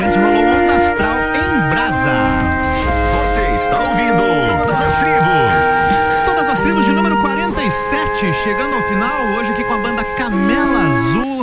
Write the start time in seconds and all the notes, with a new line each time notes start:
0.00 D4 F4 A#4 F5
0.95 D#4 G5
1.88 C4 C5
2.82 G#3 F5
3.77 A#3 D4 A#4
4.69 D#3 D#4 G5
6.56 G3 A#5
7.52 G#3 C5 G#5
10.31 C#4 E4 C#5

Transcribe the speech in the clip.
antes rolou Onda Astral em Brasa. Você está ouvindo Todas as Tribos. Todas as tribos de número 47, chegando ao final, hoje aqui com a banda Camela Azul.